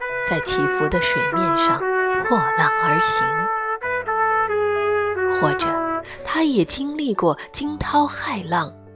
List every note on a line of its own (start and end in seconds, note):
0.00 0.45 B4
0.46 0.91 F#4
0.92 1.32 B4
1.32 1.77 E4
1.80 2.23 F#4
2.23 3.80 A4
3.81 4.03 B4
4.06 4.48 A4
4.48 5.15 G#4
5.16 5.60 F#4
5.60 6.04 E4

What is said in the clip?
在起伏的水面上破浪而行。或者，他也经历过惊涛骇浪，